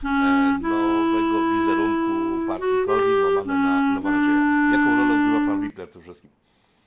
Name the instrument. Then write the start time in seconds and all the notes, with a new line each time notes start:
clarinet
0.02 C#4
0.60 E4
2.58 F#4
2.86 G4
3.43 C#4
4.01 D4